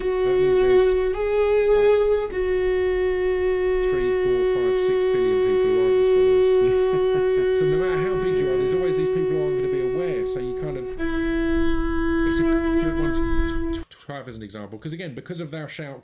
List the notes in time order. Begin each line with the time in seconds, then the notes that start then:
0.00 F#4
1.14 G#4
2.31 F#4
10.97 E4